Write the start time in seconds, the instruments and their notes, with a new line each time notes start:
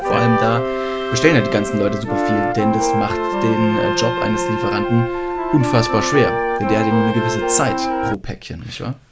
0.00 bassoon B3, clarinet G4, oboe D5, flute G5
0.48 bassoon C4, oboe C5, flute E5
2.04 bassoon D4, clarinet F4, oboe A4, flute F5
2.56 bassoon C4, clarinet E4, oboe C5, flute G5
2.78 bassoon A#3
3.06 bassoon A3, clarinet F4, flute A5
3.31 bassoon G3
3.57 bassoon F3
4.58 bassoon F4
4.83 flute G5
5.12 flute A5
5.35 bassoon E4
5.58 bassoon D4, oboe D5
5.87 bassoon C4
6.12 bassoon A#3, flute G5
6.60 bassoon C4, clarinet E4, oboe C5
6.89 bassoon A#3
7.13 bassoon A3, clarinet F4, flute A5
7.39 bassoon A#3, flute G5
7.63 bassoon C4, clarinet E4
7.89 oboe A#4